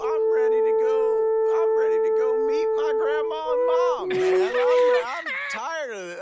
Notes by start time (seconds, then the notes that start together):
0.00 A4
3.45 B4
3.99 F#4
4.50 B4